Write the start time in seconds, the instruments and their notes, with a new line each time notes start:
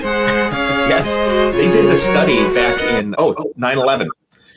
0.00 cello G#3, viola G#4, violin C5 F#5
0.51 cello C#4, violin C#5 F5
1.03 cello G#3, violin C5 D#5
1.27 viola F#4
1.51 cello C#3, viola F4, violin G#4 C#5
1.99 cello F#3, violin A#4
2.05 viola F#4
2.27 cello G#3, violin B4
2.51 cello A#3, violin C#5 F#5
2.77 cello B3, viola A#4, violin D#5